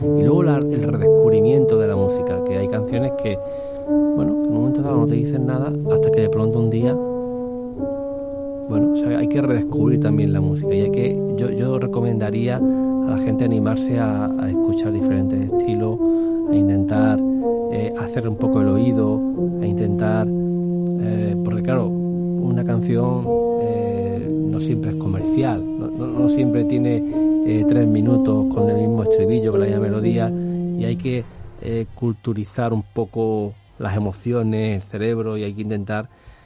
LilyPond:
\new Staff \with { instrumentName = "tuba" } { \time 4/4 \tempo 4 = 62 d4 a4 b4 cis'4 | d'4 d4 a4 b4 | cis'4 d'4 d4 g4~ | g4 c'2 e'8 c'8 |
f'8 e'8 d'8 c'8 ais4 c'4 | f1 | ais4 dis4 dis'4 d'4 | dis'8 d'8 c'8 ais8 a8 g8 f4 | }